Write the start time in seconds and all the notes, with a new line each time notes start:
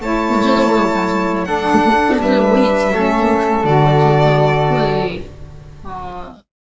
0.00 A3 E4 C#5 A5
1.44 D4 A4 F#5
2.20 G3 B4 E5
2.93 A3 C#4 A4
3.64 D3 F#4 D5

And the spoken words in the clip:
我觉得我有发生变化，就是我以前就是我觉得会，呃，